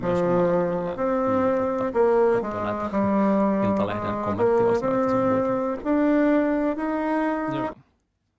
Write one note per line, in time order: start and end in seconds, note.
0.01 0.96 F3
0.96 1.93 C4
1.94 2.41 A#3
2.41 2.89 G#3
2.91 3.87 G3
3.87 4.35 G#3
4.36 4.80 A#3
4.80 5.77 C4
5.83 6.76 D4
6.76 7.73 D#4